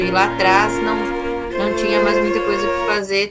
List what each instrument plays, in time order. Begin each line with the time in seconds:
0.00 cello A#2, viola C#4, violin F4 A#4
0.76 cello A#3
1.48 cello A3, viola F4, violin C5
2.24 cello A#3, violin C#5
2.61 violin A#4